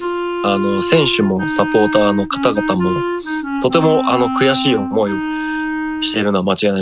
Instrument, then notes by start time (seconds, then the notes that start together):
clarinet
0.00 F4
1.36 D#4
2.30 C#4
2.52 D#4
2.76 F4
3.22 D#4
3.42 C#4
3.67 C4
5.03 D#4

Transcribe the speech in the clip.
あの、選手もサポーターの方々も、とてもあの悔しい思いをしているのは間違いない。